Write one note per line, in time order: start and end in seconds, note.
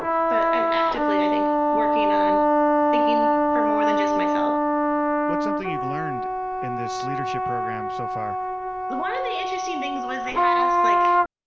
0.00 0.94 E4
0.95 5.63 D4
5.63 10.32 F#4
10.35 11.26 F4